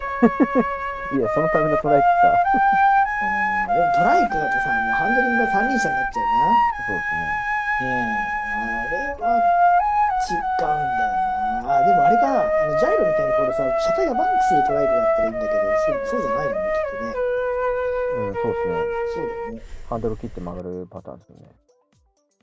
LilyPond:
\new Staff \with { instrumentName = "flute" } { \time 4/4 \tempo 4 = 98 cis''2 dis''4 f''4 | g''4 gis''4 f''4 g''4~ | g''2 ais''4 gis''4~ | gis''2. f''4 |
gis''8 fis''16 gis''16 fis''2 f''4 | dis''2 e''4 fis''4 | e''4 dis''4 cis''4 dis''8 cis''8 | b'2 ais'2 | }